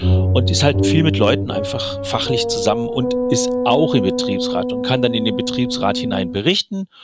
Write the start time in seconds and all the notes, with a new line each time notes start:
0.00 F#2
0.72 G2
1.50 C#4
2.26 A#3
3.00 B3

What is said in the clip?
und ist halt viel mit Leuten einfach fachlich zusammen und ist auch im Betriebsrat und kann dann in den Betriebsrat hinein berichten